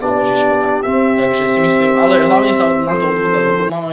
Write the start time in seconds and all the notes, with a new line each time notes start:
0.00 B3 D4 G4 D5
0.82 C4 E5
2.88 F3 A4 C5